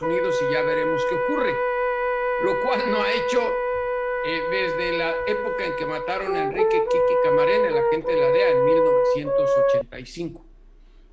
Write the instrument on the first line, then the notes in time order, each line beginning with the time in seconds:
horn
0.01 B4
6.24 G4
6.56 A4
6.86 B4
7.70 A#4
8.04 B4
9.23 C#5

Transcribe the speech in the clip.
Unidos y ya veremos qué ocurre. Lo cual no ha hecho eh, desde la época en que mataron a Enrique Kiki Camarena, el agente de la DEA, en 1985.